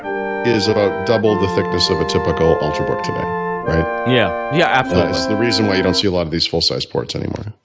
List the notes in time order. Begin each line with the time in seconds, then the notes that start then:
0.00 G3 D4 A#4 G5
0.62 E4
1.23 F3 F4 A4 A5
1.83 G3 A#4
2.43 A3 C5
2.73 G#3
3.01 F3 A4
3.63 A#3 D5 G5
4.82 C4 E4 C5
5.44 A#4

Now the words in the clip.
is about double the thickness of a typical ultrabook today, right? Yeah, yeah, Uh, absolutely. it's the reason why you don't see a lot of these full size ports anymore.